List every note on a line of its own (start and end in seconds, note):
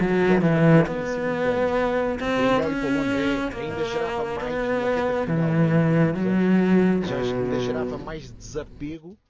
0.00 0.41 F#3
0.41 0.85 E3
0.86 2.19 B3
2.19 2.63 C4
2.63 3.51 C#4
3.52 4.40 A#3
4.40 5.27 B3
5.27 6.14 E3
6.14 7.02 F#3
7.06 7.95 B2